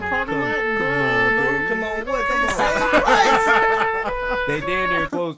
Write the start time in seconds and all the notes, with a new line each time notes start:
0.00 G#4
0.27 A4
2.06 C#5
2.57 B4
3.06 A4
4.07 B4
4.60 C#5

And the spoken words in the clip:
on, probably come, Latin, come bro. On, don't know. baby. come on, what? They the same price. they damn near close